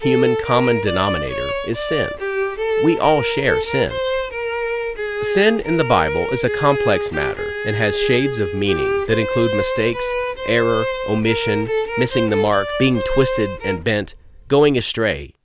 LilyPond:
\new Staff \with { instrumentName = "violin" } { \time 4/4 \tempo 4 = 139 a'4 ais'4 d''4 cis''4 | d''4 g'4 a'4 ais'4 | a'8 ais'8 c''4 ais'4. gis'8~ | gis'4 ais'2 gis'4~ |
gis'8 g'8 gis'2. | g'4 c''2 b'4 | c''2 ais'4 a'8 ais'8 | c''8 a'8 d''4 c''4. ais'8 | }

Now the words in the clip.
human common denominator is sin. We all share sin. Sin in the Bible is a complex matter and has shades of meaning that include mistakes, error, omission, missing the mark, being twisted and bent, going astray,